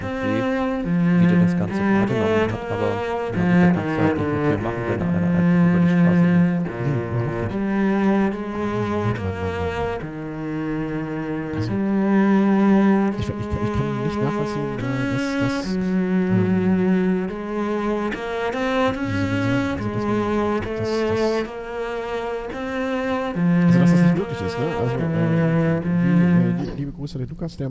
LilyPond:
\new Staff \with { instrumentName = "cello" } { \time 4/4 \tempo 4 = 72 c'4 f4 g8 a8 ais4 | f8 dis8 d8 ais,8 f2 | ais,4 g4 gis4 ais4 | dis2 g4.~ g16 gis16~ |
gis4.~ gis16 cis'4 fis4~ fis16~ | fis8. gis4 ais8 c'8 cis'4 gis16~ | gis8. a4 ais4~ ais16 c'4 | f4 ais4 e4 f4 | }